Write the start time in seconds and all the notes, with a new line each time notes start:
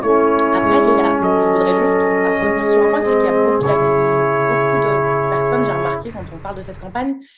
0.00 A3 C#4 E4 C#5
0.62 G#3
1.20 F#3 A4 D#5
2.41 G#3 G#4
3.03 C4
3.60 C#3 E4 C#5